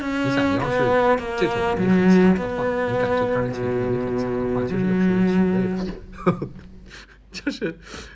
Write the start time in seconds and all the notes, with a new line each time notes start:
0.00 C#4
0.63 B3
1.18 A#3
1.77 F#3
2.36 B3
3.51 B2
4.69 F#3